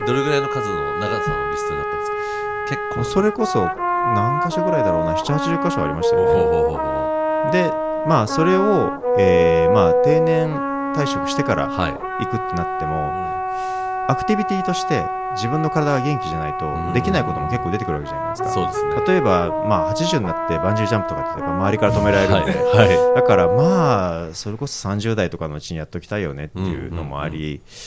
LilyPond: \new Staff \with { instrumentName = "trombone" } { \time 4/4 \tempo 4 = 80 gis'1~ | gis'8 fis'8 f'4 dis'4 cis'4 | ais4 dis'2 cis'4 | b2 cis'2 |
fis'1~ | fis'1 | e'8 fis'8 gis'4 dis'4 e'4~ | e'8 cis'8 dis'4 b2 | }